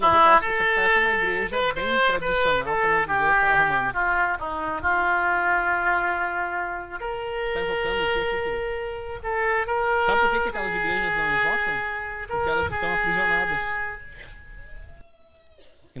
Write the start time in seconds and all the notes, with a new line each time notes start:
0.01 E4
0.40 A4
1.51 B4
1.75 C5
2.21 B4
2.65 A4
3.07 G4
3.93 F4
4.39 D#4
4.81 F4
7.00 A#4
9.23 A4
9.66 A#4
10.52 G#4
12.29 A#4
12.70 G#4